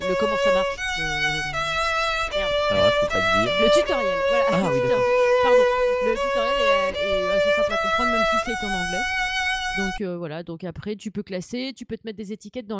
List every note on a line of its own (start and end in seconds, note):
0.00 0.77 C#5
0.77 1.53 F#5
1.53 2.30 E5
2.31 3.08 D5
3.10 3.45 E5
3.45 3.84 D5
3.86 4.63 C#5
4.63 6.15 B4
6.15 6.92 C#5
6.94 7.69 D5
7.69 8.44 E5
8.44 9.98 F#5